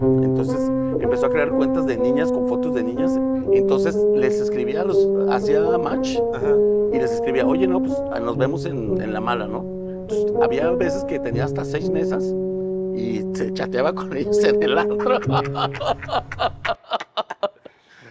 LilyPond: \new Staff \with { instrumentName = "tuba" } { \time 4/4 \tempo 4 = 122 c4 c'4 b4 c'4 | b2 c'4 g4 | gis2 g4 gis8 ais8 | c'8 ais8 gis4 ais4 c'4 |
cis'4 cis4 fis2~ | fis8 gis8 ais8 b8 cis'4 cis4 | fis1~ | fis4 gis2 cis4 | }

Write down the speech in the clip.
entonces empezó a crear cuentas de niñas con fotos de niñas, entonces les escribía, a los, hacía match Ajá. y les escribía, oye, no, pues ah, nos vemos en, en la mala, ¿no? Entonces había veces que tenía hasta seis mesas y se chateaba con ellos en el antro.